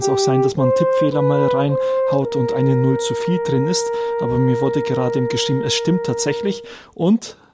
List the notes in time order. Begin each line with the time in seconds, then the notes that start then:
0.00 G4
0.57 C5
1.11 B4
1.67 C5
2.21 A#4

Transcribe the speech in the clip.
es auch sein, dass man einen Tippfehler mal reinhaut und eine Null zu viel drin ist. Aber mir wurde gerade eben geschrieben, es stimmt tatsächlich und